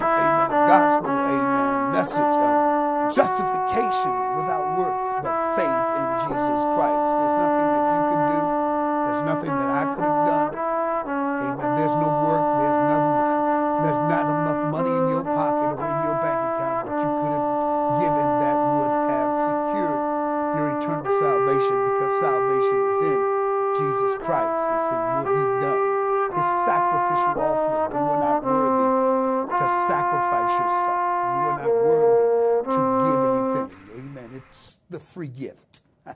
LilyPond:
\new Staff \with { instrumentName = "trombone" } { \time 4/4 \tempo 4 = 57 e'8 d'8 cis'4 d'4 fis'4~ | fis'4 e'4 d'2~ | d'4 cis'8 d'8 e'8 cis'8 d'4~ | d'2 c'8 d'8 e'4 |
d'1 | g'2. e'4 | g'4 f'4 dis'8 d'8 c'4 | f'2 ais4 c'4 | }